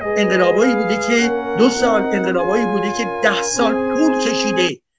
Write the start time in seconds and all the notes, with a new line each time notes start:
0.00 G#3 G#4 B4 D#5
0.60 F5
1.17 A#3 C#4 A#4 F#5
1.78 C4 D#4
2.33 C#4 F4 G#4 G#5
2.95 A#4
3.54 C4 G#4 C5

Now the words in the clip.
انقلابایی بوده که دو سال انقلابایی بوده که ده سال طول کشیده.